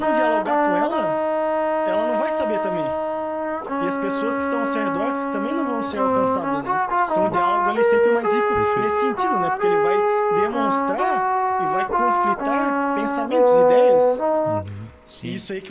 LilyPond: \new Staff \with { instrumentName = "trombone" } { \time 4/4 \tempo 4 = 131 dis'4 d'4 dis'2~ | dis'1 | cis'1~ | cis'4 c'4 cis'8 fis'8 f'8 dis'8 |
f'4 ais'4 gis'2 | fis'4 gis'2 cis'4 | fis'2 f'4 cis'4~ | cis'4 b2 dis'4 | }